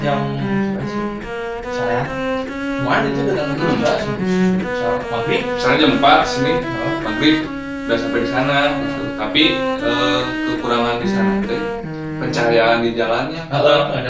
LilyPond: \new Staff \with { instrumentName = "cello" } { \time 4/4 \tempo 4 = 147 gis4 g4 gis4 ais4 | b4 c'4 cis'4~ cis'16 cis8.~ | cis16 cis'8 b8 ais8 gis8 fis4 b8.~ | b16 ais4 b4 cis'4 b8.~ |
b16 e'4 dis'4 cis'4.~ cis'16~ | cis'2. c'4 | d'4 dis'4 ais4 g4 | ais4 dis2. | }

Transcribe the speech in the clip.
jam sorean lumayan itu datang ke Hmm. maghrib misalnya jam 4 sini Heeh. maghrib udah sampai di sana gitu. Tapi eh, kekurangan di sana teh pencahayaan di jalannya Heeh, ada